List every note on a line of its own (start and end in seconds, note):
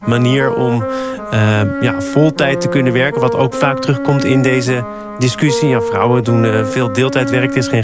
0.02 0.38 G#3
0.38 0.77 A#3
0.78 1.16 C4
1.16 1.54 G#3
1.54 2.32 C#4
2.35 3.10 F3
3.10 3.49 A#3
3.50 3.89 C4
3.90 4.65 C#4
4.65 5.43 G#3
5.45 6.23 A#3
6.24 7.01 C4
7.01 7.78 C#4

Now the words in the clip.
manier om uh, ja, voltijd te kunnen werken. Wat ook vaak terugkomt in deze discussie. Ja, vrouwen doen uh, veel deeltijdwerk. Het is geen